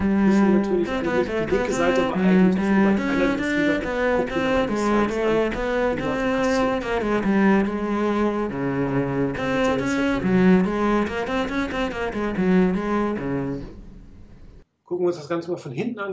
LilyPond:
\new Staff \with { instrumentName = "cello" } { \time 4/4 \tempo 4 = 141 g2 c'8 b8 a8 b8 | c'4 fis4 g4 cis'4 | d'4 b4 c'4 gis4 | a4 b4 c'2 |
ais8 gis8 g4 gis2 | cis2 c'4 cis'4 | fis4 gis4 ais8 c'8 cis'8 c'8 | ais8 gis8 fis4 gis4 cis4 | }